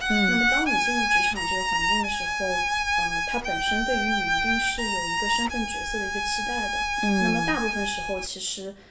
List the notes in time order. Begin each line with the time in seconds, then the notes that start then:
0.00 F#5
0.66 G#5
1.35 A#5
2.03 G#5
3.44 G5
4.77 A#5
5.50 G#5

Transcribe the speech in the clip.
嗯，那么当你进入职场这个环境的时候，呃，它本身对于你一定是有一个身份角色的一个期待的。嗯，那么大部分时候其实。